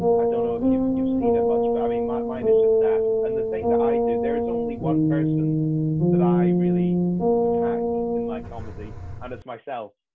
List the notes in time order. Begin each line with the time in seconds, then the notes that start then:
0.00 A#3
0.61 C4
1.20 A#3
2.42 A3
3.62 A#3
4.81 D#3
6.00 F3
7.19 A#3